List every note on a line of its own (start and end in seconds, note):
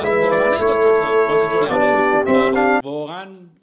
0.00 0.56 G#3
0.00 1.69 E4
0.00 0.58 B4
0.00 0.30 E5
0.30 0.58 D5
0.58 1.68 A3
0.58 1.69 A4
0.58 1.68 C#5
1.68 2.24 B3
1.68 2.25 D4
1.68 2.80 G4
1.68 2.24 D5
2.25 2.53 C4
2.25 2.80 C4
2.25 2.53 E5
2.54 2.80 D4
2.54 2.80 F5